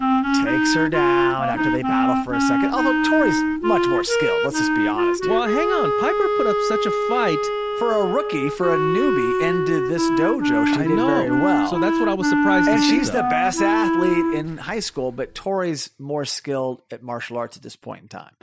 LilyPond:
\new Staff \with { instrumentName = "clarinet" } { \time 4/4 \tempo 4 = 133 c'8 cis'8 dis'4 f'4 ais8 dis'8 | c'4 cis'4 dis'2 | f'4 ais'4 dis'4 f'8 fis'8 | gis'1~ |
gis'2. fis'4~ | fis'2 e'4 d'4 | e'4 d'4 e'4 d'4~ | d'4 b4 e'2 | }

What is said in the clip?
takes her down after they battle for a second. Although Tori's much more skilled. Let's just be honest here. Well, hang on. Piper put up such a fight. for a rookie, for a newbie into this dojo, she I did know. very well. So that's what I was surprised to and she's the best athlete in high school, but Tori's more skilled at martial arts at this point in time.